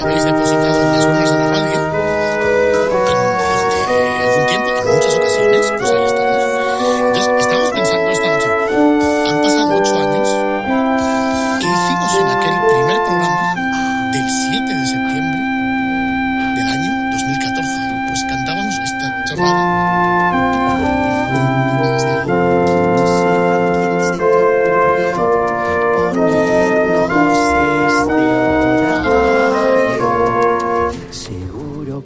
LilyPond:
<<
  \new Staff \with { instrumentName = "trumpet" } { \time 4/4 \tempo 4 = 62 ais'2 b'4 cis''4 | dis''4 e''4 fis''4 d''4 | e''4 fis''4 g''2 | a''2 g''2~ |
g''1 | a''4 g''2 f''4~ | f''4 c''4 d''4 dis''4 | f''4 fis''4 f''8 dis''8 cis''4 | }
  \new Staff \with { instrumentName = "horn" } { \time 4/4 g'2 gis'8 b'4 ais'8 | b'2 cis''4 b'4 | a'2 b'4 c''4~ | c''1~ |
c''1~ | c''2~ c''8 ais'8 a'4~ | a'4 c''4 ais'4 a'4 | ais'2 c''4 ais'4 | }
  \new Staff \with { instrumentName = "trombone" } { \time 4/4 dis'2. fis'4~ | fis'4 gis'4 fis'2 | e'4 d'2 e'4 | f'2 e'2~ |
e'1 | f'4. d'8 e'4 c'4~ | c'4 f'2 dis'4 | f'4 dis'4 c'4 f'4 | }
  \new Staff \with { instrumentName = "tuba" } { \time 4/4 dis2 gis4 fis4 | b4 ais8 gis8 ais4 b4 | cis'4 d'4 g4 c'4 | f8 g8 a8 f8 c'2~ |
c'1 | f4 c'4 c4 f4~ | f4 a4 ais4 c'4 | d'4 dis'4 a4 ais4 | }
>>